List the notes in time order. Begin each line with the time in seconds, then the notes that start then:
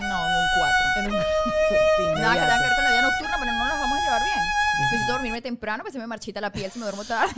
0.00 F#5
1.10 D#5
2.15 F#5
3.22 G#5